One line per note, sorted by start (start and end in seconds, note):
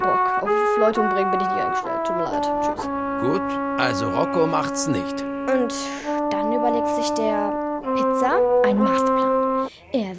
0.00 0.44 F#4
0.46 0.92 G#4
0.94 1.84 F#4
1.84 2.30 E4
2.30 2.76 D4
2.81 6.03 C#4
6.03 7.83 D4
7.83 8.29 C4
8.29 8.75 B3
8.78 9.68 C4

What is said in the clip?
Bock. Auf Leute umbringen bin ich nicht eingestellt. Tut mir leid. Tschüss. Gut, also Rocco macht's nicht. Und dann überlegt sich der Pizza einen Masterplan. Er